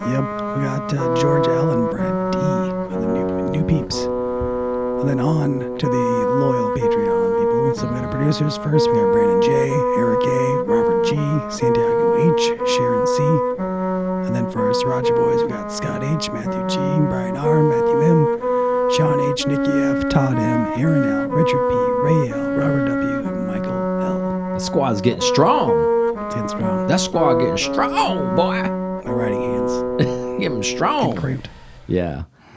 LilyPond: \new Staff \with { instrumentName = "bassoon" } { \time 4/4 \tempo 4 = 62 gis4 e4 fis4 fis,4 | b,2 b4 ais4 | gis4 ais4 b4 ais8 gis8 | ais4 b4 fis4 b8 ais8 |
gis4 fis4 ais4 b4 | cis'4 dis'8 cis'8 b4 cis'4 | fis2 b8 ais8 gis8 fis8 | e8 cis8 fis4 b,2 | }